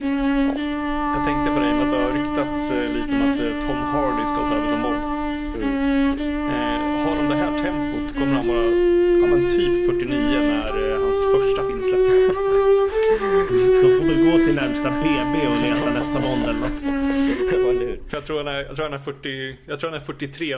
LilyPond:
\new Staff \with { instrumentName = "viola" } { \time 4/4 \tempo 4 = 107 cis'4 d'2.~ | d'4. cis'8 d'2~ | d'2 cis'4 d'4~ | d'2~ d'8 cis'8 f'4~ |
f'2 d'4 g'4~ | g'4 fis'4 g'4 a'8 g'8 | fis'4 e'4 d'2~ | d'2 cis'4 fis'4 | }